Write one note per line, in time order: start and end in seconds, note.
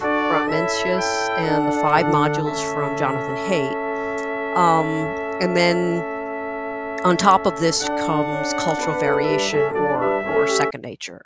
0.00 0.49 D4
0.00 0.48 F#4
0.00 8.77 A4
0.00 0.48 D5
0.48 1.45 C#4
0.48 1.46 E4
0.48 0.97 E5
0.97 1.43 G5
1.43 1.94 D4
1.43 2.44 D4
1.43 2.41 F#5
1.97 2.44 D3
2.44 7.81 A3
2.44 7.81 C#4
2.44 7.79 E5
7.79 8.28 D4
7.79 9.52 D4
7.79 9.23 F#5
8.28 8.77 C#4
8.79 9.02 B3
8.79 9.49 B4
9.02 9.26 A3
9.23 9.51 G3
9.23 9.72 E5
9.49 9.74 A3
9.49 9.74 C#4
9.49 9.98 A4
9.74 9.98 F#3
9.74 10.23 D4
9.74 9.98 D5
9.99 10.24 G3
9.99 10.24 B4
9.99 10.71 E5
10.25 10.71 A3
10.25 10.71 C#4
10.25 10.48 A4
10.48 10.71 G4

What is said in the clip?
from Mencius and the five modules from Jonathan Haidt. Um, and then on top of this comes cultural variation or or second nature.